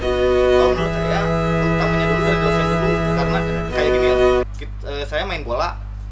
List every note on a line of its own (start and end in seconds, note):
0.00 0.75 B3
0.00 0.74 F#4
0.00 4.43 B4
0.00 0.74 D#5
0.74 3.70 E3
0.74 3.71 G#4
0.74 3.71 E5
3.70 4.43 B3
3.70 4.43 F#4
3.70 4.43 D#5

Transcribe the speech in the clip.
Hmm. kalau menurut saya utamanya dulu dari dosen dulu Dari karena dulu. kayak gini lah kit- eh, saya main bola